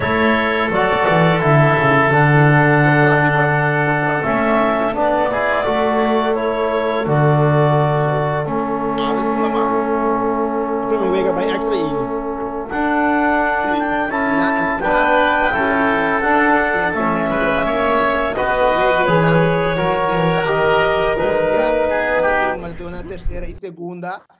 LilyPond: <<
  \new Staff \with { instrumentName = "clarinet" } { \time 4/4 \tempo 4 = 85 cis''4 d''4 e''4 fis''4~ | fis''2 e''4 d''4~ | d''4 cis''4 d''2 | e''1~ |
e''2 fis''4. g''8 | a''4 g''2 fis''4 | e''2 dis''4 cis''4~ | cis''4 dis''4 b'2 | }
  \new Staff \with { instrumentName = "oboe" } { \time 4/4 a'1~ | a'2.~ a'8 gis'8 | a'1~ | a'1~ |
a'1~ | a'4 b'4 a'2~ | a'8 b'8 cis''4 b'2 | ais'2. gis'8 g'8 | }
  \new Staff \with { instrumentName = "trombone" } { \time 4/4 e'4 fis'4 e'4 d'4~ | d'2 cis'4 d'8 e'8 | fis'4 e'4 fis'2 | cis'1~ |
cis'2 d'2 | e'4 d'4 e'4 d'4 | cis'2 fis'4 gis'4 | fis'4 g'4 dis'2 | }
  \new Staff \with { instrumentName = "double bass" } { \time 4/4 a4 fis8 e8 d8 cis8 d4~ | d2 a4 b4 | a2 d2 | a1~ |
a2 d'2 | cis'4 b4 cis'4 d'4 | a8 gis8 ais4 b4 e4 | fis8 e8 dis4 gis8 ais8 b4 | }
>>